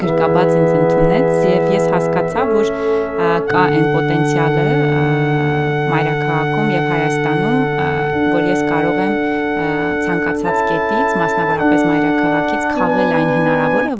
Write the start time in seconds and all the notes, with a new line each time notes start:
0.00 E3 B3 G#4 E5
2.33 A3 C#4 A4
3.46 D3 D4 F#5
8.12 D4
10.40 C#4 E4 A5
11.56 D4 F#5
12.74 B3 B4 G#5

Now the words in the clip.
գրկաբաց ինձ ընդունեց եւ ես հասկացա, որ կա այն պոտենցիալը մայրաքաղաքում եւ Հայաստանում, որ ես կարող եմ ցանկացած կետից, մասնավորապես մայրաքաղաքից քաղել այն հնարավորը,